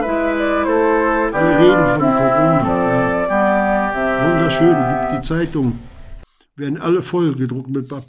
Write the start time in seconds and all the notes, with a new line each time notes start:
0.00 G#3 E4 B4 E5
0.38 D5
0.64 A3 A4 C5
1.32 B3 D4 G4 D5
1.66 F4
1.97 C4 E4 E5
2.62 F3 A4 D5
3.27 G3 B3 G4
3.92 C3 C4 E5
4.58 B3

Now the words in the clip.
Alle reden von Corona, ja. Wunderschön, gibt die Zeitung, werden alle voll gedruckt mit,